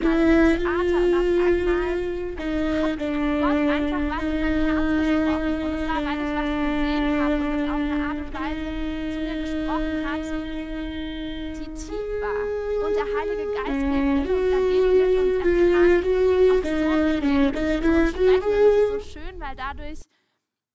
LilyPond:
\new Staff \with { instrumentName = "viola" } { \time 4/4 \tempo 4 = 101 e'4 f'2. | dis'4 d'2 dis'4~ | dis'2 d'2~ | d'2 dis'2~ |
dis'1 | gis'2. cis'4 | fis'2 f'4 fis'4 | dis'4 cis'8 dis'8 e'8 fis'8 gis'4 | }